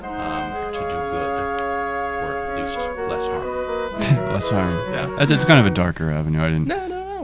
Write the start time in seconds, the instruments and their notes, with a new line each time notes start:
0.00 bassoon G#3, clarinet D#4, oboe C5, flute F#5
0.50 clarinet G#4
0.71 oboe C#5, flute F5
0.95 bassoon C#3
2.46 bassoon C#4
2.74 bassoon B3
2.94 bassoon A#3, clarinet F#4, flute F#5
3.40 bassoon B3, oboe B4, flute D#5
3.66 bassoon A#3
3.90 bassoon G#3, clarinet E4, flute E5
4.14 bassoon F#3, clarinet F#4, oboe A#4
4.37 bassoon E3, clarinet G#4, oboe B4, flute D#5
4.62 flute C#5
4.82 bassoon F#3, clarinet F#4
5.07 oboe A#4
5.21 clarinet E4
5.32 bassoon B2, clarinet D#4, oboe F#4, flute B4